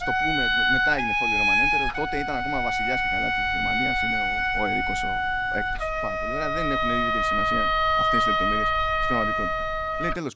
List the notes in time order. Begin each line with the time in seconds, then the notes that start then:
0.00 F#5
0.96 G#5
1.94 F#5
5.79 D#5